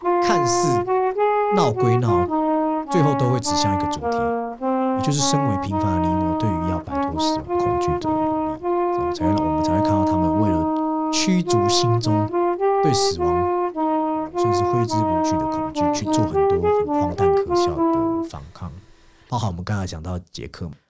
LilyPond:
\new Staff \with { instrumentName = "saxophone" } { \time 4/4 \tempo 4 = 105 f'4. fis'8 gis'4 fis'8 f'8 | dis'4 cis'4 d'4 ais4 | c'4 cis'4 dis'2 | cis'8 dis'8 f'4 dis'4 f'4 |
dis'1 | f'4 dis'8 f'8 g'4 f'4 | dis'4 f'4 dis'4. d'8 | dis'8 g'8 gis'8 d'8 g'8 f'8 e'4 | }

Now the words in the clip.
看似闹归闹。最后都会指向一个主题，也就是身为平凡的你我，对于要摆脱死亡恐惧的努力，这种才让我们才会看到他们为了驱逐心中对死亡，呃，算是挥之不去的恐惧，去做很多很荒诞可笑的反抗。包括我们刚才讲到杰克，